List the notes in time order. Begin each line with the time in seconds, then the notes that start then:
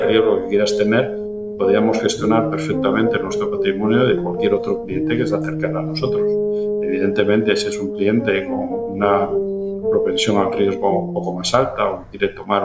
0.00 A#3
0.54 G#3
1.60 A#3
2.18 D#3
2.71 C4
3.01 A#3
3.27 G#3
3.53 G3
3.80 G#3
4.09 F3
4.34 A#3
4.91 D#3
6.00 G#3
8.18 C#4
8.45 C4
8.70 A#3
8.99 G#3
9.29 G3
9.82 A3
10.34 A#3
10.87 F3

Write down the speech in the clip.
riesgo que quieras tener, podríamos gestionar perfectamente nuestro patrimonio de cualquier otro cliente que se acercara a nosotros. Evidentemente, si es un cliente con una propensión al riesgo un poco más alta o quiere tomar